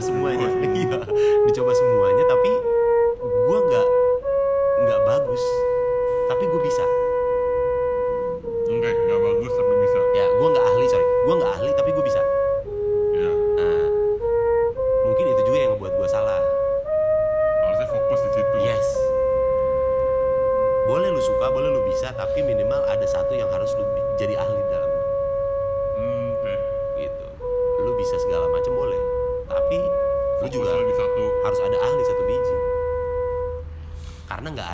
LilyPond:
\new Staff \with { instrumentName = "horn" } { \time 4/4 \tempo 4 = 57 fis'4 gis'8 b'4 ais'8 b'4 | cis''4 b'2. | ais'4 b'2 cis''4 | gis'4. ais'8 c''4 cis''4 |
dis''4 cis''4 c''2~ | c''4 cis''2.~ | cis''2 b'2 | cis''4 b'2. | }